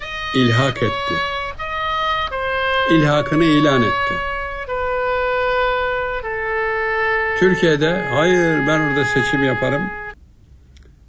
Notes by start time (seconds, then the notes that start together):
0.00 D#5
0.75 C#5
1.58 D#5
2.30 C5
3.12 C#5
4.67 B4
6.23 A4
7.80 G#4